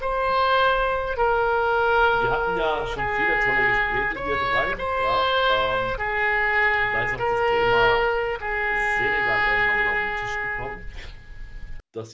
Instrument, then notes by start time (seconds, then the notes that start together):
oboe
0.00 C5
1.16 A#4
2.97 G#4
4.15 C#5
4.77 C5
5.98 G#4
7.18 A#4
8.40 G#4